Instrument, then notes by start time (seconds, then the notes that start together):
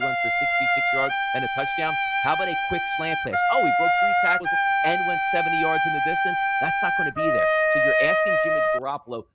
trumpet
0.00 F5
1.09 G5
3.32 F5
4.43 G5
7.15 D#5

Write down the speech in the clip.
runs for 66 yards and a touchdown. How about a quick slant pass? Oh, he broke three tackles and went 70 yards in the distance. That's not going to be there. So you're asking Jimmy Garoppolo